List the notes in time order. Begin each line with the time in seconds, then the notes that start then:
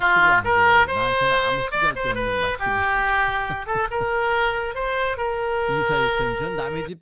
0.00 F4
0.44 A#4
0.87 C5
1.71 D5
1.95 C5
2.14 B4
2.59 G4
3.66 A4
3.90 A#4
4.74 C5
5.17 A#4